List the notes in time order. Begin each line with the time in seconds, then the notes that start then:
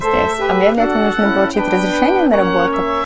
0.00 A3 A4 C5 E5
0.37 G4 B4
0.75 D4 F#4 A4 F#5
1.16 C#4 E4
1.52 B3 D4 B4 G5
2.29 A#3 C#4 C#5 F#5
2.72 E5